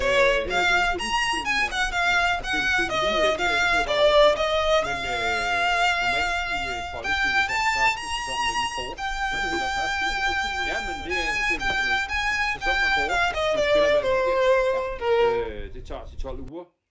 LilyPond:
\new Staff \with { instrumentName = "violin" } { \time 4/4 \tempo 4 = 124 cis''4 f''4 ais''4 gis''8 fis''8 | f''4 fis''4 dis''4 f''4 | d''4 dis''4 f''2~ | f''2~ f''8 g''4 a''8~ |
a''8 ais''2 g''4.~ | g''2. gis''4 | g''4 gis''4 g''4 f''8 dis''8 | d''4 c''2 ais'4 | }